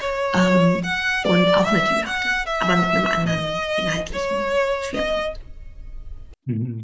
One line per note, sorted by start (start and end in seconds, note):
0.00 0.82 C#5
0.83 1.24 F#5
1.24 1.64 D5
1.64 2.05 E5
2.05 2.46 F#5
2.46 3.25 E5
3.25 4.07 D#5
4.12 4.93 C#5
4.93 5.34 D#5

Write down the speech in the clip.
ähm, und auch eine Dyade, aber mit einem anderen inhaltlichen Schwerpunkt. Mhm.